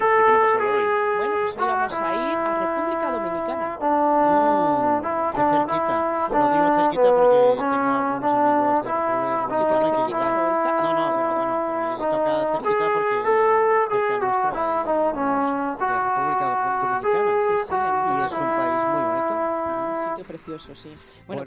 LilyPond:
\new Staff \with { instrumentName = "trombone" } { \time 4/4 \tempo 4 = 95 a'4 gis'4. fis'8 e'4~ | e'2 d'2 | e'8 d'8 e'4 d'4 b4 | cis'4 d'4 e'4 dis'4 |
e'2. dis'4 | gis'4 a'4 gis'8 fis'8 e'8 dis'8 | cis'4 fis'2 gis'4 | fis'4 e'2. | }